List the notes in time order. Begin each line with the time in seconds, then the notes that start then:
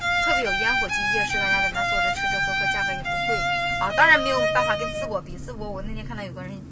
0.00 F5
0.44 G5
0.89 G#5
1.29 G5
1.74 F5
2.15 G5
3.04 F5
3.89 D#5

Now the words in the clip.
特别有烟火气，夜市大家在那坐着吃吃喝喝，价格也不贵啊。当然没有办法跟淄博比，淄博我那天看到有个人